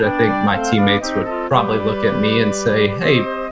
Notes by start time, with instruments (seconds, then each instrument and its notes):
0.00 bassoon B3, clarinet D4, oboe D5, flute G5
0.26 bassoon G3
0.50 bassoon A3, clarinet C4, oboe C5, flute F5
0.76 bassoon B3, clarinet D4, oboe D5
0.98 bassoon C4, clarinet D#4, oboe G4, flute D#5
1.24 clarinet F4, oboe A4
1.51 bassoon G3, clarinet G4, oboe B4, flute D5
3.00 bassoon C4, oboe C5, flute D#5